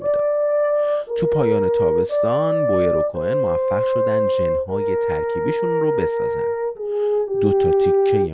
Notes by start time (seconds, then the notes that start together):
0.00 D5
1.06 A#4
2.09 D5
3.14 C5
4.68 A#4
6.76 G#4
7.26 G4